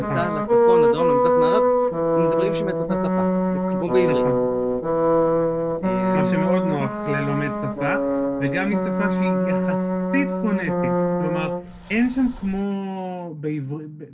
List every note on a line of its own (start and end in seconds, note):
0.00 0.47 G#3
0.47 0.95 A#3
0.95 1.90 B3
1.90 2.87 E3
2.87 3.84 F#3
3.86 4.81 B2
4.81 5.78 E3
5.82 6.78 F#3
6.78 7.75 G#3
7.75 8.71 C#3
8.71 10.64 F#3
10.65 11.62 F3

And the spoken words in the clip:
תיסע לצפון, לדרום, למזרח, מערב, מדברים שם את אותה שפה. זה כמו בעברית. נכון. מה שמאוד נוח ללומד שפה, וגם היא שפה שהיא יחסית פונטית. כלומר, אין שם כמו בעבר...